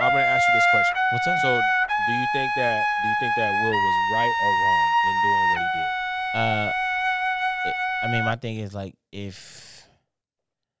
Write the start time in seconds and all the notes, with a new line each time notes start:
0.00 F5
0.94 F#5
1.88 G#5
3.72 A#5
5.56 F#5